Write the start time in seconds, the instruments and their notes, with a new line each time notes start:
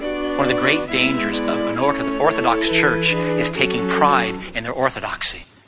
0.00 cello B3, viola D4, violin F#4 D5
0.86 cello G#3, viola B3, violin E4 E5
1.31 violin D5
1.76 cello A3, viola C#4, violin C#5
2.21 viola E4, violin A4
2.65 cello E3, violin B4
3.08 viola D4, violin G#4
3.53 cello F#3, viola C#4, violin F#4 A4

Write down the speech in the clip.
One of the great dangers of an Orthodox church is taking pride in their orthodoxy.